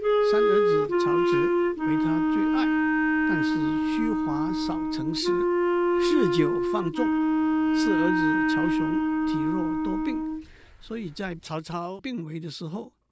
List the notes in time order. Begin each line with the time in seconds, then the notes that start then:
0.00 G#4
0.88 F4
1.75 D#4
5.21 F4
6.92 D#4